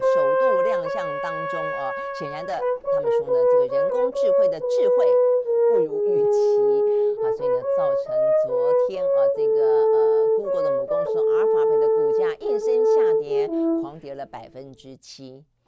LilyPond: \new Staff \with { instrumentName = "horn" } { \time 4/4 \tempo 4 = 138 c''2 cis''2~ | cis''2 b'8 cis''8 ais'8 b'8~ | b'8 cis''8 b'8 cis''4 b'4.~ | b'8 ais'4 gis'2~ gis'8~ |
gis'8 a'8 b'8 cis''4 dis''4 b'8~ | b'8 cis''4 a'2~ a'8 | cis''4 d''8 a'2~ a'8~ | a'8 gis'8 a'4. gis'8 e'4 | }